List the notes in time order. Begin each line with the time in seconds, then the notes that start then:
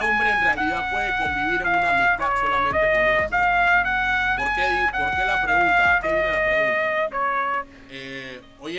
0.00 G#5
0.56 F#5
1.64 F5
2.19 C#5
2.72 D#5
3.31 F5
3.84 F#5
4.37 G#5
4.93 F#5
5.47 F5
6.02 D#5
7.11 C#5